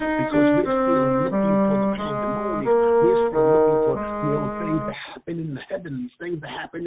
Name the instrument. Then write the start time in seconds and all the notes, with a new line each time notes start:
bassoon
0.00 D#4
0.31 D4
0.64 C4
1.30 G3
1.97 G#3
2.64 A#3
3.32 D#3
3.94 G#3